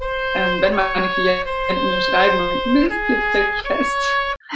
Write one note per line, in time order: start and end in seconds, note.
0.00 0.72 C5
0.72 1.45 C#5
1.45 2.89 C5
2.89 3.63 G#4
3.64 4.36 C#5